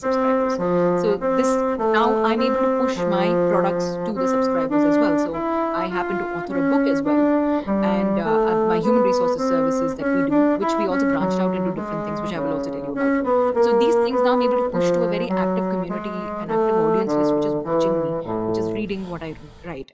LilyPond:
\new Staff \with { instrumentName = "bassoon" } { \time 4/4 \tempo 4 = 102 c'4 f4 c'4 a4 | c'4 f2 c'4 | d'4 e'4 f'4 cis'4 | d'4 g4 a4 b4 |
c'4 cis'8 d'8 e'8 cis'8 fis4 | gis4 cis4 cis'8 b8 ais4 | b4 f4 fis4 gis4 | a4 d4 e4 a,4 | }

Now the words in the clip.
subscribers. So this now i'm able to push my products to the subscribers as well. So i happen to author a book as well. And uh, uh, my human resources services that we do which we also branched out into different things which i will also tell you about. So these things now i'm able to push to a very active community an active audience list which is watching me which is reading what i write.